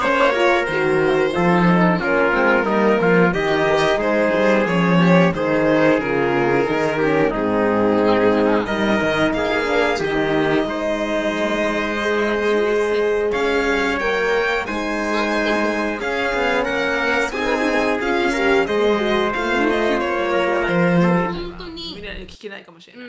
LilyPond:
<<
  \new Staff \with { instrumentName = "violin" } { \time 4/4 \tempo 4 = 90 cis''4 c''2 ais'4~ | ais'4 dis''4 c''4 cis''4 | c''4 ais'2 gis'4~ | gis'4 dis''4 f''4 dis''4~ |
dis''1 | f''4 g''4 gis''2 | f''4 fis''4 gis''4 f''4 | dis''4 f''8 dis''8 cis''4 c''4 | }
  \new Staff \with { instrumentName = "trumpet" } { \time 4/4 c''8 ais'4. a'4 f'4 | dis'8 f'8 g'4 gis'4. g'8 | gis'2~ gis'8 g'8 dis'4~ | dis'4 ais'4 gis'4 g'4 |
c''1 | cis''2 c''2 | gis'4 ais'4 gis'4. ais'8 | c''2~ c''8 ais'4 a'8 | }
  \new Staff \with { instrumentName = "horn" } { \time 4/4 cis'8 f'8 fis'4 f'8 dis'8 cis'8 c'8 | ais4 dis'2 cis'4 | dis'4 f'4 dis'8 cis'8 c'4~ | c'4 dis'4. d'8 dis'4~ |
dis'2 gis'2~ | gis'4 ais'4 dis'2 | cis'2 dis'4 f'8 g'8 | gis'8 fis'8 f'2. | }
  \new Staff \with { instrumentName = "cello" } { \time 4/4 ais4 dis4 f4 ais8 gis8 | g8 f8 dis4 gis8 g8 f4 | dis4 cis4 dis4 gis,4~ | gis,4 g8 dis8 ais4 dis4 |
gis1 | cis'4 ais4 gis2 | cis'8 b8 ais4 c'4 cis'4 | gis4 a4 ais4 f4 | }
>>